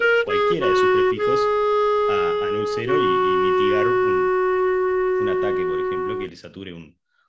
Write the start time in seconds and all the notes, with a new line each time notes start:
0.00 A#4
0.26 G#4
0.58 F#4
1.16 G#4
2.84 F#4